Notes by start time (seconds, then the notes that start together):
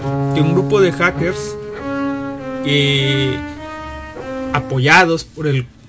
0.00 C#3
1.17 G#3
1.79 C#4
2.37 C4
2.98 D4
3.56 D#4
4.20 C4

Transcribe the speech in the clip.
que un grupo de hackers que apoyados por el